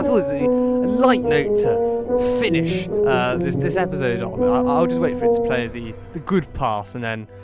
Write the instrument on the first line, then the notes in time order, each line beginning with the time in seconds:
tuba
0.00 C#4
0.39 B3
1.23 A#3
1.43 G#3
1.63 A#3
2.08 B3
2.47 E3
2.68 F#3
2.90 G#3
3.10 F#3
3.31 F3
3.53 C#3
3.72 F#3
4.37 B3
5.20 A#3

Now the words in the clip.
I thought it was a, a light note to finish uh, this this episode on. I, I'll just wait for it to play the, the good part and then